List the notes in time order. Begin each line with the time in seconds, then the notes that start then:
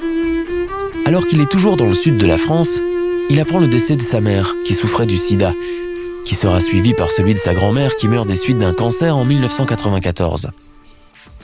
0.00 E4
0.47 F4
0.68 G4
0.93 E4
1.16 F4
1.36 G4
1.63 F4
2.04 E4
2.50 F4
3.45 E4
3.89 F4
6.42 E4
6.87 A4
7.32 A#4
7.79 A4
8.01 G4
8.22 F#4
9.16 D4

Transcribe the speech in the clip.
Alors qu'il est toujours dans le sud de la France, il apprend le décès de sa mère, qui souffrait du sida, qui sera suivi par celui de sa grand-mère qui meurt des suites d'un cancer en 1994.